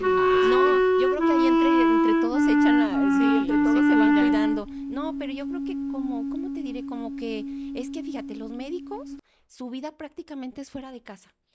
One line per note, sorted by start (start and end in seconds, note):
0.00 1.15 F#4
1.17 2.30 E4
2.30 2.87 D4
2.87 3.45 C#4
3.46 4.60 D4
4.60 9.19 C#4